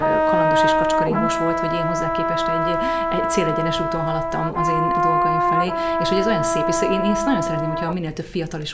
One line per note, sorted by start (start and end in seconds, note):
0.00 1.10 D#4
1.14 4.53 E4
4.55 5.67 F4
5.67 7.93 E4